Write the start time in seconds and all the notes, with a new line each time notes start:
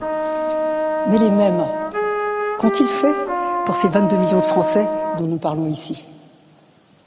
0.00 D#4
1.93 G#4
2.61 G4
3.27 F4
3.91 D#4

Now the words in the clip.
Mais les mêmes qu'ont-ils fait pour ces 22 millions de Français dont nous parlons ici